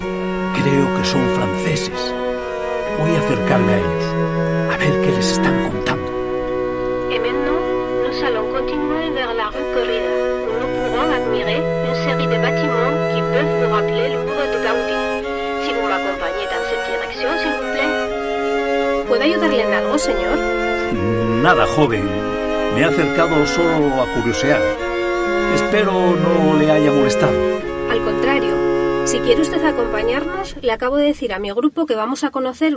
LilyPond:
<<
  \new Staff \with { instrumentName = "violin" } { \time 4/4 \tempo 4 = 63 cis''2 dis''2 | cis''2 b'2~ | b'2 dis''4 fis''4 | e''2. gis''4 |
f''4 fis''4 gis''8 fis''8 f''4 | dis''4 f''4 cis''4 dis''4 | f''4 fis''4 f''4 dis''4~ | dis''4 cis''2. | }
  \new Staff \with { instrumentName = "violin" } { \time 4/4 ais'2 b'2~ | b'4 ais'4 fis'2~ | fis'2 b'2~ | b'2. dis''4 |
cis''2 dis''4. cis''8 | c''2 ais'4 gis'4~ | gis'4 ais'8 c''8 cis''4. c''16 ais'16 | c''4 gis'2. | }
  \new Staff \with { instrumentName = "viola" } { \time 4/4 fis'2. gis'4~ | gis'4 fis'8 e'8 dis'2~ | dis'2 fis'4 dis'4 | gis'1~ |
gis'4 ais'4 gis'2~ | gis'4 f'2 dis'4 | cis'4. dis'8 f'4 ais'4 | gis'8 fis'8 f'2. | }
  \new Staff \with { instrumentName = "cello" } { \time 4/4 fis2 b8 ais8 gis8 fis8 | e4 fis4 b,2~ | b,2 b4 b,4 | e2. c'4 |
cis'4 ais4 c'4 cis'4 | gis4 a4 ais4 c'4 | cis'8 b8 ais4. gis8 fis4 | gis4 cis2. | }
>>